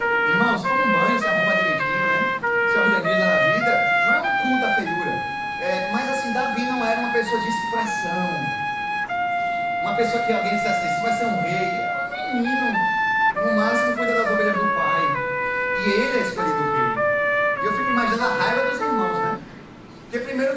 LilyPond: \new Staff \with { instrumentName = "trumpet" } { \time 4/4 \tempo 4 = 99 ais'4 c''4 dis''4 c''4 | ais'4 dis''4 f''4 g''4 | gis''1 | ais''4 gis''2 f''4~ |
f''1 | fis''8 gis''8 a''4 d''4 e''8 d''8 | cis''4 b'2 a'4 | d''4 cis''4 b'4 a'4 | }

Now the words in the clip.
Irmãos, toma um banho, se arruma direitinho, né? Se organiza na vida. Não é um culto à feiura. É, mas assim, Davi não era uma pessoa de expressão uma pessoa que alguém dissesse assim, vai ser um rei, é um menino, no máximo cuida das ovelhas do pai. E ele é escolhido rei. E eu fico imaginando a raiva dos irmãos, né? Porque primeiro